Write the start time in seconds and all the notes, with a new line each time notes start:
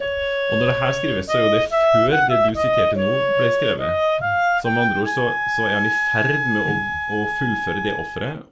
0.00 C#5
1.27 D#5
1.69 E5
2.10 F#5
2.29 E5
2.54 D#5
2.95 C#5
3.78 D#5
4.20 F5
4.63 G5
5.04 G#5